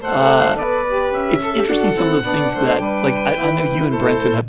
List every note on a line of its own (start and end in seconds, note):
0.00 0.56 A3
0.00 0.85 A4
0.00 0.56 C5
0.00 0.57 F#5
0.56 1.10 B3
0.56 1.39 B4
0.56 1.13 D5
0.86 1.40 G4
1.10 1.66 C#4
1.10 1.67 E5
1.39 2.23 A4
1.39 1.54 A4
1.54 1.66 G4
1.66 1.94 D4
1.66 1.94 F#4
1.66 2.77 F#5
1.94 2.22 C4
1.94 2.21 E4
2.21 2.50 B3
2.21 3.32 D4
2.21 2.51 D5
2.54 2.79 A3
2.54 2.81 C5
2.77 3.34 G3
2.77 3.90 B4
2.77 3.88 G5
3.34 3.90 E3
3.34 4.41 E4
3.90 4.41 A3
3.90 4.41 A4
3.90 4.41 C5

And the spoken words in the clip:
Uh, it's interesting some of the things that like I, I, know you and Brenton have